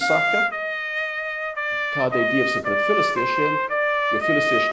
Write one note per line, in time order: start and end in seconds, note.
0.00 0.51 F5
0.51 1.55 D#5
1.55 2.08 D5
2.11 2.63 D#5
2.64 3.16 D5
3.16 3.68 C5
3.69 4.20 D5
4.20 4.72 D#5